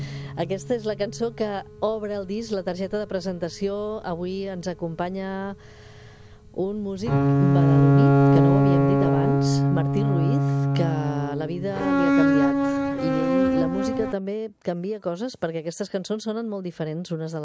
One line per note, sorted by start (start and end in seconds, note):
0.00 7.06 G#3
7.07 11.78 C#3
11.79 12.96 C#4
12.96 14.12 C4